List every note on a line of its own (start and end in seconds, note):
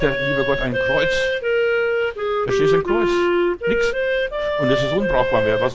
0.00 0.71 C#5
0.71 1.42 C5
1.42 2.13 A#4
2.15 2.47 G#4
2.47 2.83 G4
2.84 3.55 F4
3.60 3.93 A#4
3.93 4.28 C5
4.30 4.99 D5
4.99 5.71 C5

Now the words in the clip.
der liebe Gott ein Kreuz. Verstehst du ein Kreuz? Nix. Und es ist unbrauchbar mehr. Was